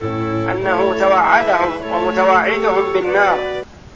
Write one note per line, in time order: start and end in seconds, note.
0.00 0.61 A2
0.00 0.60 C#4
0.00 0.61 E4
0.00 0.59 A4
0.60 1.20 A3
0.60 2.12 E4
0.60 1.23 A4
0.60 1.20 C#5
1.20 1.80 G#3
1.20 1.82 B4
1.20 1.80 E5
1.80 3.01 A3
1.80 2.43 A4
1.80 2.40 C#5
2.12 2.42 F#4
2.42 3.04 G4
2.42 3.03 A4
2.42 3.04 C#5
3.03 3.64 B3
3.03 3.64 F#4
3.03 3.64 B4
3.03 3.64 D5